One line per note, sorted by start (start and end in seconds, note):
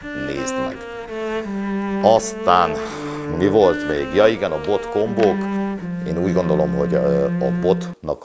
0.02 0.35 D4
0.35 0.71 C4
0.74 1.08 A#3
1.08 1.44 A3
1.44 2.16 G3
2.17 2.89 A3
2.89 3.61 D3
3.61 3.97 D4
3.98 4.33 C4
4.33 5.05 A#3
5.05 5.77 G3
5.80 7.94 F3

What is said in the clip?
nézd meg. Aztán mi volt még? Ja igen, a bot kombók. Én úgy gondolom, hogy a botnak